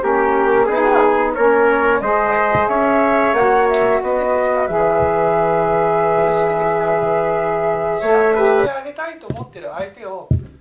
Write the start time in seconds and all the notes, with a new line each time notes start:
0.00 A#3 C#4 G4 A#4
0.64 B3 D#4 G#4
1.34 A#3 C#4 A#4 C#5
2.00 G#3 G#4 C5 D#5
2.67 C#4 C#5 E5
3.33 A#3 F#4 F#5
3.68 E5
4.02 B3 B4 D#5
4.67 E3 G#4 E5
8.00 A3 A4 C#5
8.34 G4 B4